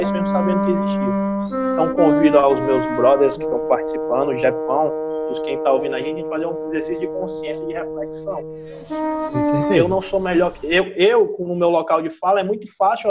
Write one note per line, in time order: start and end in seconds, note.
0.00 1.49 G3
1.49 1.95 C4
1.95 2.42 D4
2.47 3.36 D#4
3.36 8.87 D#3
8.89 9.31 D#4
9.31 9.78 D4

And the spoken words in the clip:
isso mesmo sabendo que existia. Então convido aos meus brothers que estão participando, o Japão, os quem está ouvindo a gente, a gente fazer um exercício de consciência de reflexão. Eu não sou melhor que eu, eu no meu local de fala é muito fácil